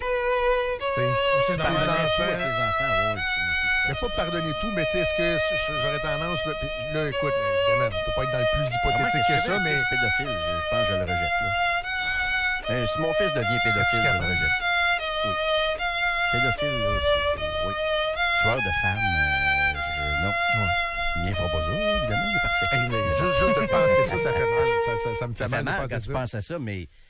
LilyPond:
\new Staff \with { instrumentName = "violin" } { \time 4/4 \tempo 4 = 76 b'4 cis''4 dis''4 e''4 | fis''4 dis''2.~ | dis''4 cis''4 dis''4 f''4 | fis''4 dis''4 f''4 fis''4 |
dis''4 f''4 fis''8 f''8 dis''4 | f''4 d''4 dis''4 f''8 gis''8 | g''4 f''2 dis''4 | f''4 cis''4 c''8 ais'4. | }